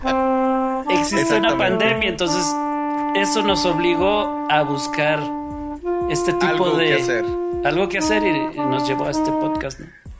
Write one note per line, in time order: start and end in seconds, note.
0.02 0.84 C4
0.84 1.09 D4
1.09 1.63 E4
1.63 2.18 A3
2.22 5.78 D4
5.78 7.95 F4
7.95 8.50 D#4
8.53 9.08 D4
9.09 9.62 D#4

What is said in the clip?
existe una pandemia, entonces eso nos obligó a buscar este tipo Algo de que hacer. algo que hacer y nos llevó a este podcast, ¿no?